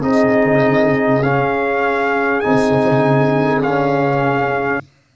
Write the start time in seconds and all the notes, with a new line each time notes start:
0.00 C4 D#4 G#4 D#5
1.22 C#4 F5
2.40 C4 D#4 G#5
3.62 C#4 F5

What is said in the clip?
løse det problemet uten noen masse forhandlinger og